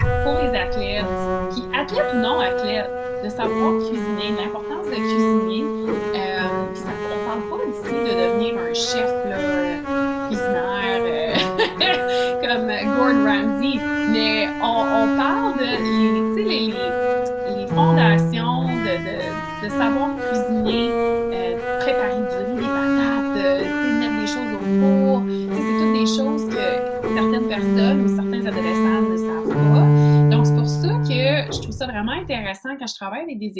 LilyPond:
\new Staff \with { instrumentName = "double bass" } { \time 4/4 \tempo 4 = 61 b4 fis4 b4. a8 | gis4 a4 gis8 fis8 gis4 | ais4 b8 d'8 cis'8 b8 ais8 fis8 | b4 cis'4 d'4 cis'4 |
a4 b4 e4 e'8 dis'8 | cis'8 b8 ais4 b4 cis'4 | d'4 g4 a4 b8 a8 | g4 a4 d2 | }